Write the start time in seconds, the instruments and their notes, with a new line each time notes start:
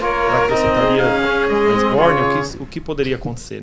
0.00 cello A#3, trombone F4, violin A#4, oboe C#5
0.48 cello C4, trombone D#4, oboe D#5
0.78 violin G#4
0.97 cello C#4, oboe F5
1.25 trombone C#4
1.48 cello G#3, oboe D#5
1.72 trombone C4
1.97 cello C#3, trombone F4, oboe C#5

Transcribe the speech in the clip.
Será que você estaria na Sborne? O que, o que poderia acontecer?